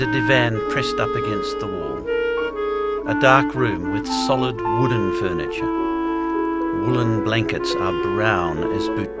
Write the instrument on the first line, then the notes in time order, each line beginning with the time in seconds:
clarinet
0.00 D#4
0.51 G#4
2.03 A#4
2.52 G#4
3.02 D4
3.52 D#4
3.79 D4
4.02 C4
4.54 F4
5.55 E4
7.56 F4
8.58 E4